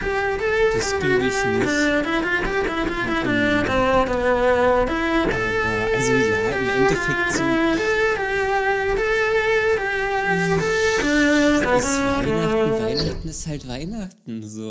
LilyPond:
\new Staff \with { instrumentName = "cello" } { \time 4/4 \tempo 4 = 147 g'4 a'4 g'8 fis'8 g'4 | d'4 e'8 f'8 g'8 e'8 f'8 e'8 | d'4 c'4 b2 | e'4 a'2. |
g'4 f'4 e'4 a'4 | g'2 a'2 | g'2 a'4 d'4~ | d'8 b8 cis'4 a2 | }